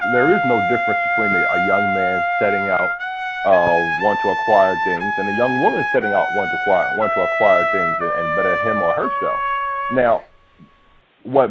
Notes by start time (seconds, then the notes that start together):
0.00 F5
2.99 F#5
3.50 G#5
3.99 A5
5.00 G#5
6.00 F#5
7.00 E5
8.00 D5
9.01 C#5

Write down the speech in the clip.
there is no difference between a, a young man setting out uh, want to acquire things and a young woman setting out want to acquire want to acquire things and, and better him or herself. Now, what